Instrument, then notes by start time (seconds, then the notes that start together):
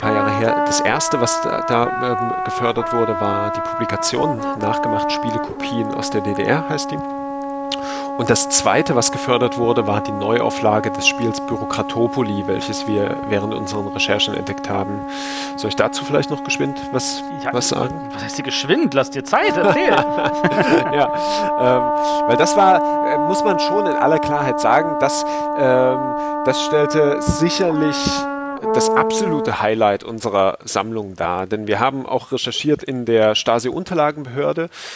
trombone
0.01 C#4
0.44 D4
0.94 E4
1.83 F#4
2.79 E4
4.15 D4
4.36 C#4
4.57 D4
5.54 C#4
19.38 D4
27.72 C#4
28.60 A3